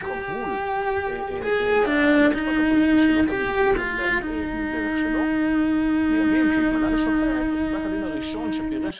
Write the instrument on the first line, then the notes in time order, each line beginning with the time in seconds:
cello
0.01 G4
1.41 G#4
1.85 D4
2.33 D#4
3.27 G4
3.76 F4
4.21 D#4